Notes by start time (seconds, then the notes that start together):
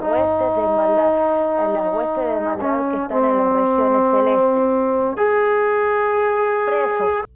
0.00 D#4
2.60 C#4
3.10 C4
5.17 G#4